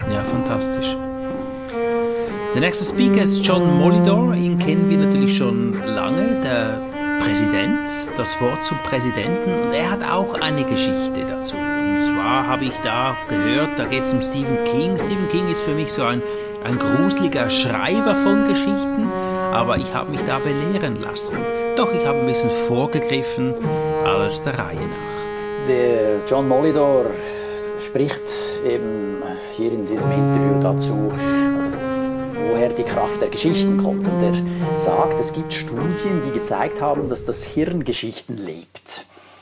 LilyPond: \new Staff \with { instrumentName = "double bass" } { \time 4/4 \tempo 4 = 52 c'4. ais8 gis8 g8 f4 | g4 c'4 d'4 dis'4 | ais4 c'4 d'4 dis'8 d'8 | c'8 ais8 gis4. cis'8 c'8 cis'8~ |
cis'8 fis4 gis4 ais4.~ | ais8 dis4 gis2~ gis8~ | gis2 cis4 cis'8 c'8 | ais8 gis8 g8 f8 dis4 gis4 | }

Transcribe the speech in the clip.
Ja, fantastisch. Der nächste Speaker ist John Molidor. Ihn kennen wir natürlich schon lange. Der Präsident, das Wort zum Präsidenten und er hat auch eine Geschichte dazu. Und zwar habe ich da gehört, da geht es um Stephen King. Stephen King ist für mich so ein, ein gruseliger Schreiber von Geschichten, aber ich habe mich da belehren lassen. Doch ich habe ein bisschen vorgegriffen, alles der Reihe nach. Der John Molidor spricht eben hier in diesem Interview dazu, woher die Kraft der Geschichten kommt. Und er sagt, es gibt Studien, die gezeigt haben, dass das Hirn Geschichten lebt.